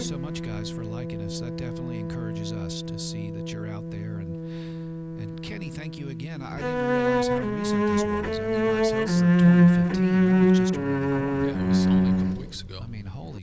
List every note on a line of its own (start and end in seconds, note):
0.00 6.58 E3
6.61 7.41 B3
7.41 8.23 G#3
8.25 9.07 A3
9.07 9.89 F3
9.92 10.73 F#3
10.73 11.54 C#3
11.54 12.36 F#2